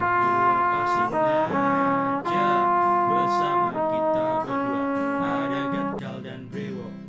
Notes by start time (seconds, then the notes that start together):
0.00 F4
1.12 D#4
1.51 C#4
2.24 F4
3.73 D#4
4.46 C#4